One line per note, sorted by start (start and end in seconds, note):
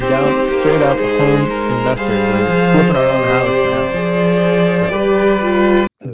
0.00 0.48 C4
0.00 1.96 D#4
0.00 0.97 G4
0.00 1.95 C5
0.48 0.97 A#3
0.97 1.97 G#3
0.97 1.46 G#4
1.49 1.96 A#4
1.95 2.46 G3
1.95 2.94 G#4
1.95 4.90 C5
1.95 2.93 F5
2.47 2.95 F3
2.93 3.92 C3
2.93 3.93 G4
2.93 3.42 D#5
3.44 5.87 D5
3.92 4.90 F3
3.92 4.89 G#4
4.89 5.87 G3
4.89 5.39 G4
4.89 5.87 B4
5.41 5.87 F4